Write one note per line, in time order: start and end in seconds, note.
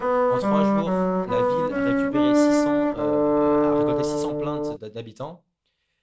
0.00 0.41 B3
0.41 0.83 G3
0.85 1.27 F#3
1.27 1.69 B3
1.69 2.11 C#4
2.12 2.96 D4
2.96 4.75 D3